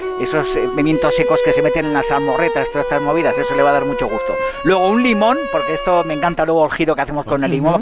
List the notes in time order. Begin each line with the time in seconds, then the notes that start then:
0.00 F#4
0.90 B4
1.81 A#4
2.71 B4
4.07 C5
4.52 C#5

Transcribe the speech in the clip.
Esos eh, pimientos secos que se meten en las almorretas, todas estas movidas, eso le va a dar mucho gusto. Luego un limón, porque esto me encanta luego el giro que hacemos con el limón,